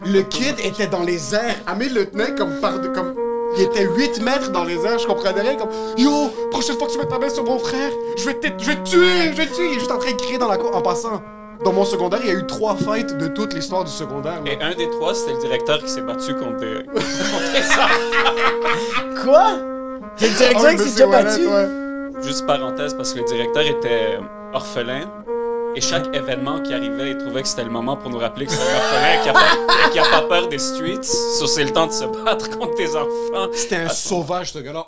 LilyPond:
\new Staff \with { instrumentName = "bassoon" } { \time 4/4 \tempo 4 = 57 gis2 cis'8 c'8 ais4 | c'8 ais8 a4 ais2 | fis4 b4 ais8 gis8 ais8 c'8 | cis'4 gis4 ais4 c'4 |
cis'4 ais4 c'4 gis4 | cis'4 c'4 ais4 gis4 | ais8 c'8 cis'4 gis4 a4 | ais4 c'8 ais8 a4 ais4 | }